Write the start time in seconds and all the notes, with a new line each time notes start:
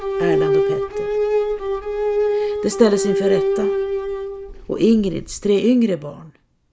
0.00 G4
0.90 G#4
1.58 G4
1.81 G#4
2.70 G4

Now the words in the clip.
Erland och Petter. Det ställdes inför rätta och Ingrids tre yngre barn